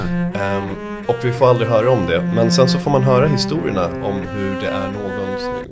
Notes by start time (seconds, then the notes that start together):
0.02 F3
0.32 G3
0.73 G#3
1.04 A#3
1.43 C4
2.14 F3
2.84 G3
3.53 C3
4.24 C4
4.94 B3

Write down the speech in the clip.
Ehm, och vi får aldrig höra om det. Men sen så får man höra historierna om hur det är någon